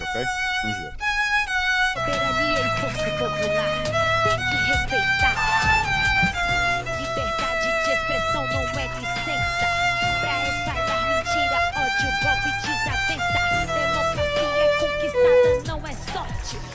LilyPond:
\new Staff \with { instrumentName = "violin" } { \time 4/4 \tempo 4 = 123 fis''2 gis''4 fis''4 | e''2 dis''2 | e''4 fis''4 g''4 a''4 | g''4 f''4 e''2~ |
e''2~ e''8 f''4.~ | f''2 e''4 f''4 | g''2 a''8 g''8 f''4 | e''4 d''2 b'4 | }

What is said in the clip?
ok? Vamos ver. Soberania e força popular tem que respeitar. Liberdade de expressão não é licença pra espalhar mentira, ódio, golpe, desavença. Democracia é conquistada, não é sorte.